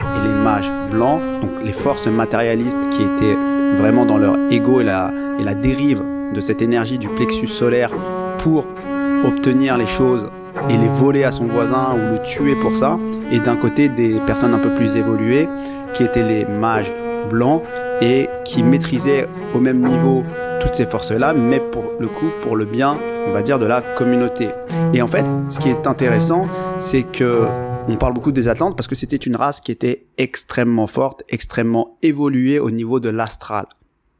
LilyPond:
\new Staff \with { instrumentName = "double bass" } { \time 4/4 \tempo 4 = 68 cis'4 c'4 gis4 cis'4~ | cis'1 | a8 gis8 fis4 cis'4 fis4 | cis4 cis'8 b8 a4 d'4 |
cis'2 b4 ais4 | b4 e8 fis8 gis8 e8 b4 | ais4 gis4 ais4 b4 | e8 cis8 dis8 e8 fis4 b,4 | }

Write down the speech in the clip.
et les mages blancs, donc les forces matérialistes qui étaient vraiment dans leur ego et la, et la dérive de cette énergie du plexus solaire pour obtenir les choses et les voler à son voisin ou le tuer pour ça, et d'un côté des personnes un peu plus évoluées qui étaient les mages blancs et qui maîtrisaient au même niveau toutes ces forces-là, mais pour le coup, pour le bien, on va dire, de la communauté. Et en fait, ce qui est intéressant, c'est que on parle beaucoup des Atlantes parce que c'était une race qui était extrêmement forte, extrêmement évoluée au niveau de l'astral.